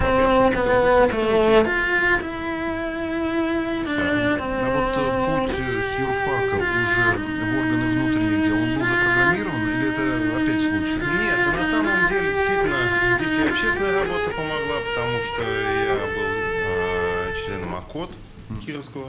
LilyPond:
\new Staff \with { instrumentName = "cello" } { \time 4/4 \tempo 4 = 109 c'4 b4 a4 f'4 | e'2. d'4 | c'2 g'2 | f'4 dis'2. |
f'4 dis'2. | f'4 dis'8 f'8 g'4 f'4 | dis'8 f'8 g'8 gis'8 ais'2 | g'4 a'2. | }